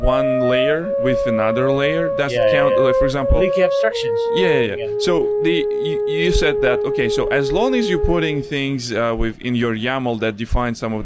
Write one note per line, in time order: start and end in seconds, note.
0.00 0.78 D#5
0.80 2.35 C#5
2.35 3.13 C5
3.14 3.90 C#5
3.90 4.68 A#4
4.70 8.55 G#4